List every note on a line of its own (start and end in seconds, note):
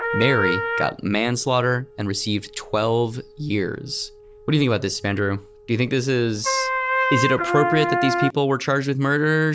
0.00 0.92 A#4
0.92 6.44 G#4
6.44 7.36 C5
7.38 8.30 F4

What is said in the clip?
Mary got manslaughter and received 12 years. What do you think about this, Andrew? Do you think this is is it appropriate that these people were charged with murder?